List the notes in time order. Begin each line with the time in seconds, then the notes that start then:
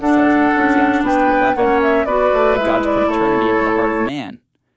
0.00 D4 A4 F#5
0.55 C#4
1.02 B3 B4 G5
1.54 A#3 C#4 C#5 F#5
1.82 E5
2.04 B3 F#4 B4 D5
2.33 A3
2.56 G#3 E4 E5
2.84 D5
3.07 A3 A4 C#5